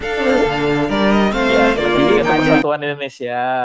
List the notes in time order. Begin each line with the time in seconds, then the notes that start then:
0.00 D4 A4 F5
0.45 D3
0.87 G3 A#4 D5
1.11 D#5
1.31 A3 C4 C5 F5
1.75 A#3 F4 D5
2.21 D#3 D#4 G5
2.42 C4